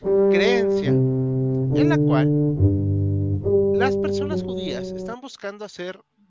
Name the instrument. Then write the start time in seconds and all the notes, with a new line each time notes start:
tuba
0.04 G3
0.84 C3
1.71 D3
2.57 G2
3.44 G3
4.29 F#3